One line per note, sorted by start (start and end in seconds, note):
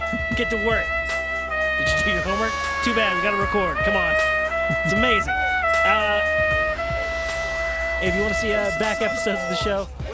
0.00 1.50 E5
1.50 2.25 D#5
2.27 3.74 C#5
3.74 4.49 D#5
4.50 5.25 E5
5.26 5.62 F#5
5.62 5.99 E5
5.99 6.74 D#5
6.77 9.73 E5